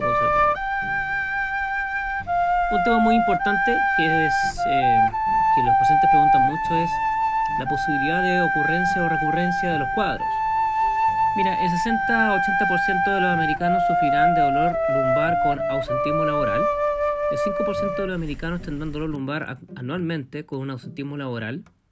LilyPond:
\new Staff \with { instrumentName = "flute" } { \time 4/4 \tempo 4 = 106 d''4 g''2. | f''2 g''2 | f''8 g''8 a''4 g''4. a''8~ | a''4. g''2~ g''8~ |
g''2 a''2~ | a''4 g''2. | f''2 e''4 f''8 e''8 | d''1 | }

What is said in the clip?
conservador. Un tema muy importante que es eh, que los pacientes preguntan mucho es la posibilidad de ocurrencia o recurrencia de los cuadros. Mira, el 60-80% de los americanos sufrirán de dolor lumbar con ausentismo laboral, el 5% de los americanos tendrán dolor lumbar anualmente con un ausentismo laboral,